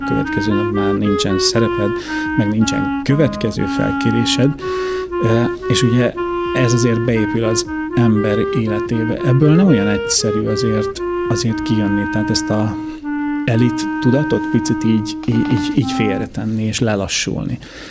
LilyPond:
\new Staff \with { instrumentName = "clarinet" } { \time 4/4 \tempo 4 = 118 cis'8 dis'8 f'8 g'8 gis'8 fis'8 f'4 | dis'4 cis'4 gis4 cis'4~ | cis'4 fis'4 f'4 fis'4 | f'2 dis'8 f'8 dis'8 f'8 |
g'4 f'8 dis'8 f'8 g'16 gis'16 ais'4 | gis'8 g'4 f'4 dis'4.~ | dis'4. d'4 dis'4.~ | dis'2 d'4 c'4 | }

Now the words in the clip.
a következő nap már nincsen szereped, meg nincsen következő felkérésed, és ugye ez azért beépül az ember életébe. Ebből nem olyan egyszerű azért, azért kijönni, tehát ezt a elit tudatot picit így, így, így félretenni és lelassulni.